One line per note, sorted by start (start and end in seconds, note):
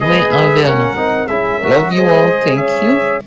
0.00 0.63 G#3
0.00 0.64 G#4
0.00 0.64 B4
0.00 0.31 D#5
0.31 0.63 E5
0.64 0.96 A#3
0.64 0.96 C#4
0.64 1.28 A#4
0.64 1.27 F#5
0.96 1.28 C4
0.96 1.28 D#4
1.27 1.94 C#4
1.27 1.61 E4
1.27 1.58 G#4
1.27 1.90 E5
1.58 1.95 F#4
1.58 1.90 A#4
1.90 2.58 G#3
1.90 3.21 G#4
1.90 2.56 C5
1.90 2.55 D#5
2.56 3.21 C#4
2.56 3.21 C#5
2.56 3.21 E5